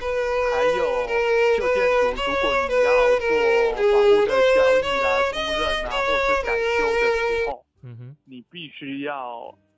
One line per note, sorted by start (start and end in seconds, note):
0.00 1.07 B4
1.07 1.60 A#4
1.60 2.14 B4
2.16 2.69 C#5
2.69 3.19 B4
3.19 3.73 A#4
3.76 4.28 G#4
4.28 4.82 C5
4.82 5.32 C#5
5.32 5.86 D#5
5.91 6.42 C#5
6.42 7.50 A#4